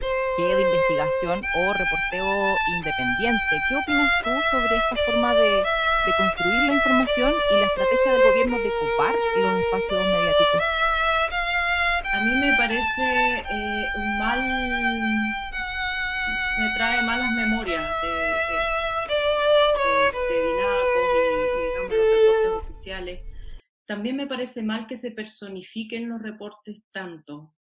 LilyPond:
\new Staff \with { instrumentName = "violin" } { \time 4/4 \tempo 4 = 85 c''2 g''4 a''4 | g''4. f''8 e''4 d''4 | e''4 f''8 e''8 d''4 c''4 | ais'2 d''4 e''4 |
f''4 g''4 a''4 g''4~ | g''2 fis''2~ | fis''4 e''2 d''4 | cis''8 b'2~ b'8 a'4 | }